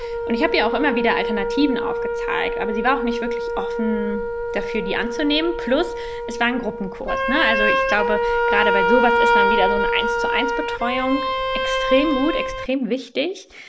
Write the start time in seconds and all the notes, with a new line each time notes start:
0.00 A#4
7.07 C5
7.97 A#4
10.79 C5